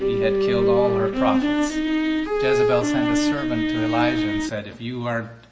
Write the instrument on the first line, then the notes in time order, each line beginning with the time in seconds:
viola
0.00 G3
1.13 C4
1.41 D4
1.69 D#4
2.25 G#4
2.81 D4
3.36 D#4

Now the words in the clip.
He had killed all her prophets. Jezebel sent a servant to Elijah and said, if you aren't